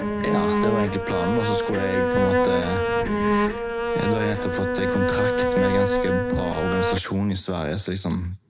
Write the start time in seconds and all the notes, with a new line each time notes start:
0.00 G#3
0.86 A#3
1.76 B3
2.62 A#3
3.07 G#3
3.50 A#3
4.34 B3
6.52 A#3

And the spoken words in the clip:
ja, det var egentlig planen. Og så skulle jeg på en måte Da hadde jeg nettopp fått kontrakt med en ganske bra organisasjon i Sverige, så liksom